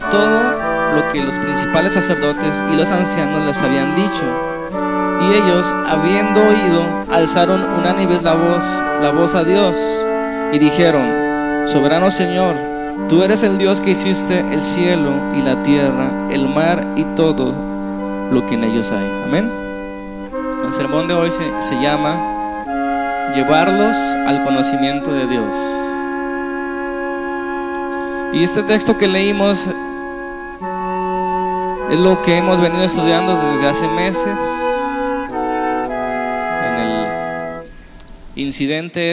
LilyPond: <<
  \new Staff \with { instrumentName = "flute" } { \time 4/4 \tempo 4 = 51 d''4 a'4 b'4 cis''4 | d''4 b'4 a'4 d''4 | e''4 fis''2 g''4~ | g''1~ |
g''2~ g''16 gis''4 f''8.~ | f''4~ f''16 gis''2~ gis''8.~ | gis''2 a''4 gis''4 | fis''8 gis''16 a''16 gis''4 fis''8 e''4. | }
  \new Staff \with { instrumentName = "oboe" } { \time 4/4 fis'8 g'8 a'4 g'2 | a'4 g'4 e'4 fis'4 | a'2. ais'4~ | ais'2.~ ais'16 b'8.~ |
b'4~ b'16 c''2 gis'8.~ | gis'4~ gis'16 cis''2~ cis''8.~ | cis''2. b'4 | cis''4 b'4 a'8 gis'4. | }
  \new Staff \with { instrumentName = "clarinet" } { \time 4/4 a4 d'2 e'4 | d'2 cis'4 d'4~ | d'8 cis'8 d'2.~ | d'1~ |
d'4~ d'16 dis'2 cis'8.~ | cis'4~ cis'16 f'2~ f'8.~ | f'2 fis'4. e'8~ | e'4. cis'8 dis'8 b4. | }
  \new Staff \with { instrumentName = "bassoon" } { \time 4/4 d8 e8 fis4 g4 fis8 e8 | fis4 g4 a8 g8 fis8 d8 | a4 d2 g4~ | g1~ |
g4~ g16 c'4 gis4 cis'8.~ | cis'1~ | cis'2 fis4 gis4 | a4 b4 b,4 e4 | }
>>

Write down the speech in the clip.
todo lo que los principales sacerdotes y los ancianos les habían dicho. Y ellos, habiendo oído, alzaron unánimes la voz, la voz a Dios, y dijeron, Soberano Señor, Tú eres el Dios que hiciste el cielo y la tierra, el mar y todo lo que en ellos hay. Amén. El sermón de hoy se, se llama Llevarlos al conocimiento de Dios. Y este texto que leímos es lo que hemos venido estudiando desde hace meses en el incidente